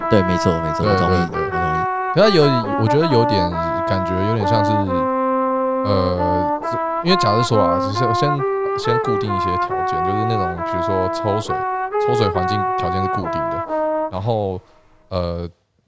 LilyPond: \new Staff \with { instrumentName = "trombone" } { \time 4/4 \tempo 4 = 136 e'2 fis'4 g'8 fis'8~ | fis'4 g'8 e'8 cis'8 d'16 e'16 d'4 | e'2 d'4 c'4~ | c'2 d'4 e'4 |
f'4 c'4 f'4 g'4 | a'8 g'8 f'4 fis'2 | e'2 fis'4 gis'4 | fis'2 e'4 dis'4 | }